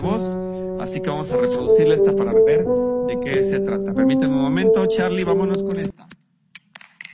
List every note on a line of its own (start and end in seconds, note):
0.01 1.29 F#3
1.29 1.62 B3
1.65 1.96 A3
1.96 2.29 G3
2.30 2.63 A3
2.65 3.30 B3
3.30 3.95 G3
3.95 4.60 C4
4.60 5.25 A3
5.25 5.90 G3